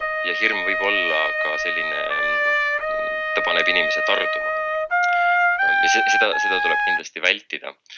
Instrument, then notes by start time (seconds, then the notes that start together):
trumpet
0.00 D#5
2.09 D5
2.79 D#5
4.90 F5
5.58 G5
6.30 G#5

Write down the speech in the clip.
ja hirm võib olla ka selline, ta paneb inimese tarduma, onju ja seda, seda tuleb kindlasti vältida,